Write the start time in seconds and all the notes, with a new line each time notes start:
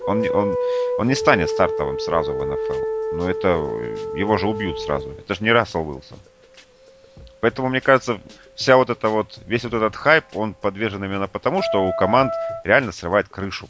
0.00 B4
1.06 A4
5.27 C5
11.56 E5